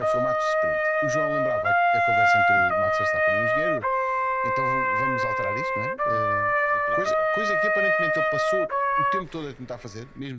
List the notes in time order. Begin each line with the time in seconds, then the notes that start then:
0.00 D#5
1.64 F5
2.70 D#5
3.82 C5
5.98 D5
7.05 D#5
8.69 C#5